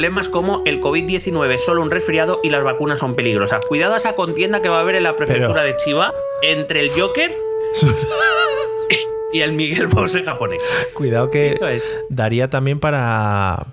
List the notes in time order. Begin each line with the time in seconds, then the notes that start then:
0.00 F#4
1.24 B4
1.81 A4
3.04 B4
4.24 A4
5.46 D5
6.07 C#5
6.69 B4
7.26 A4
9.69 F#4
10.31 B4
10.92 A4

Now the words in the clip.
lemas como el COVID-19 es solo un resfriado y las vacunas son peligrosas. Cuidado a esa contienda que va a haber en la prefectura Pero- de Chiba entre el Joker y el Miguel Bosé japonés. Cuidado que es. daría también para,